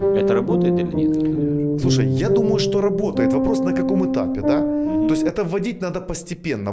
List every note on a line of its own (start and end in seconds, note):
0.00 0.45 G3
0.47 0.92 F3
0.93 1.35 D#3
1.35 1.80 D3
1.82 2.25 C3
2.25 3.14 G3
3.14 4.38 C4
4.42 4.86 D4
4.86 5.29 D#4